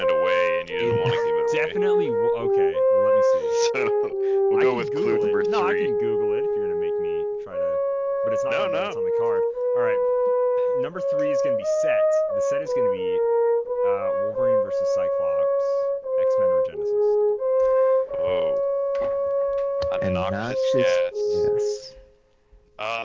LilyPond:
\new Staff \with { instrumentName = "horn" } { \time 4/4 \tempo 4 = 88 c''4 ais'4. gis'8 ais'8 g'8 | c''4 ais'8 gis'8 g'4 gis'4~ | gis'2. cis''4~ | cis''4 ais'4 b'2 |
cis''4 dis''4 cis''8 b'8 ais'4 | b'8 cis''8 c''8 cis''2 c''8~ | c''8 gis'4 c''4 cis''4.~ | cis''2 c''4 gis'4 | }